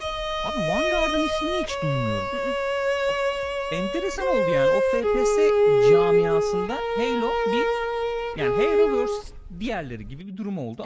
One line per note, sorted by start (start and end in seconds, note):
0.00 1.67 D#5
1.68 4.18 C#5
4.20 5.02 C5
5.02 6.68 G#4
6.68 8.35 A#4
8.38 9.21 G#4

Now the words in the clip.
Abi Vanguard'ın ismini hiç duymuyorum. Enteresan oldu yani o FPS camiasında Halo bir yani Halo vs diğerleri gibi bir durum oldu.